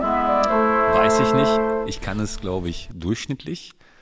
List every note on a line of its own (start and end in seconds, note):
0.00 0.48 G#3
0.00 0.46 B3
0.00 1.89 E4
0.00 0.24 E5
0.26 0.48 D5
0.46 1.88 A3
0.46 1.91 A3
0.46 1.90 C5